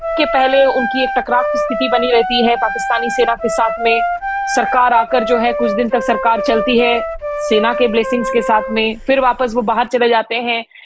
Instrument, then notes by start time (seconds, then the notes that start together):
flute
0.00 E5
0.41 G5
1.26 D5
1.68 E5
2.09 F#5
2.53 G5
3.38 E5
3.77 F5
4.20 G5
4.86 F5
5.08 E5
5.45 D5
5.90 C5
6.33 D5
6.76 E5
7.21 D5
8.01 C5